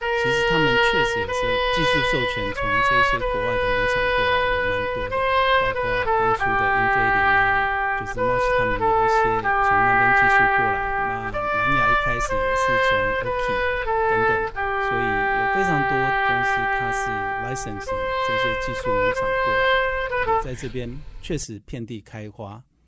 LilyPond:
\new Staff \with { instrumentName = "oboe" } { \time 4/4 \tempo 4 = 94 ais'2 b'2 | cis''4 b'2. | c''4 b'8 a'8 g'2~ | g'8. b'4 a'4 g'4~ g'16~ |
g'4.~ g'16 d''4. c''8.~ | c''8. b'4 a'4 g'4~ g'16~ | g'1 | c''4. b'8 c''4. b'16 a'16 | }